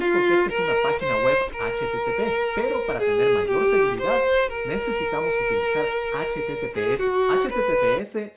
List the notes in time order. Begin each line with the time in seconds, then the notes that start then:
0.00 F4
0.49 A#4
0.99 C5
1.52 A#4
2.99 G#4
3.47 G4
3.98 C5
4.48 A#4
6.74 G#4
6.99 F#4
7.50 B4